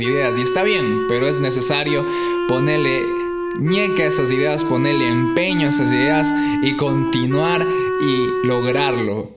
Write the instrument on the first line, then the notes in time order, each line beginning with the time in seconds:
clarinet
0.00 F#4
1.84 F4
3.63 F#4
4.53 E4
5.45 D4
6.82 E4
7.27 F#4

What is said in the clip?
ideas y está bien, pero es necesario ponerle ñeca esas ideas, ponerle empeño a esas ideas y continuar y lograrlo.